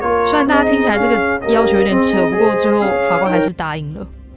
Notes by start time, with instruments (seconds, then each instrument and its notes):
0.00 tuba A#3, trombone F4, horn A#4, trumpet C#5
0.45 tuba C4, trombone D#4, horn G#4, trumpet D#5
0.93 trombone C#4, tuba C#4, trumpet F5
1.41 trombone A#3, horn G4, trumpet D#5
1.88 tuba C4, trombone C4, horn G#4
2.11 trombone D#4
2.32 tuba G#3, trombone G#4, horn C5
2.81 tuba C#4, horn C#5, trumpet F5
3.25 tuba D#4, trombone A#4, trumpet G5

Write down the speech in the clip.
虽然大家听起来这个要求有点扯，不过最后法官还是答应了。